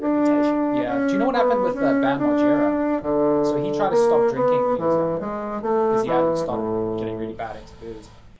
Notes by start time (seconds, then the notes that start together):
0.00 D4
0.86 C#4
1.32 B3
1.74 C#4
2.17 D4
3.02 D3
3.89 A#3
4.34 B3
4.77 E3
5.20 G#3
5.62 A3
6.05 E3
6.47 A2